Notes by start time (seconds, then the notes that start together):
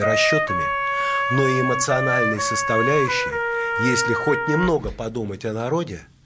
0.00 D#5
0.47 C#5
1.88 D5
2.37 C#5
3.07 B4
3.31 A#4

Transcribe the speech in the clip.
расчетами, но и эмоциональной составляющей, если хоть немного подумать о народе,